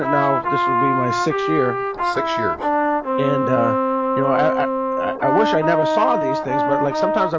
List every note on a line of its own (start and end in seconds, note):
0.01 0.44 E4
0.44 1.30 F4
1.30 1.94 G4
1.98 2.15 F4
2.15 2.58 E4
2.62 3.03 D4
3.03 5.19 C4
5.20 5.60 D4
5.60 6.46 D#4
6.47 6.89 D4
6.89 7.32 D#4